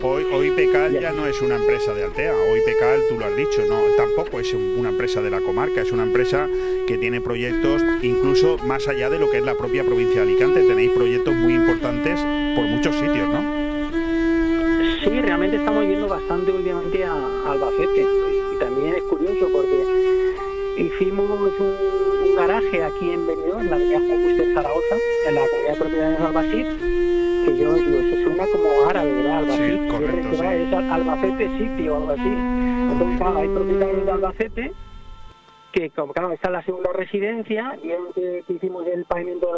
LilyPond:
\new Staff \with { instrumentName = "viola" } { \time 4/4 \tempo 4 = 56 fis'4 gis'4 a'4 gis'4 | fis'2. e'8 fis'8 | gis'4 fis'4. e'8 d'4~ | d'4 e'4 d'4 g'4~ |
g'2 fis'4 g'4~ | g'2 f'4 ais'4 | dis'4 f'4. gis'8 d'4 | c'2 b4 g4 | }